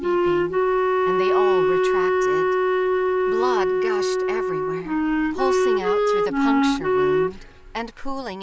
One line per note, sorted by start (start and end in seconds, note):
0.00 0.49 F4
0.49 4.83 F#4
4.83 5.33 D#4
5.34 5.80 F#4
5.80 6.28 G#4
6.28 6.78 C#4
6.80 7.30 F#4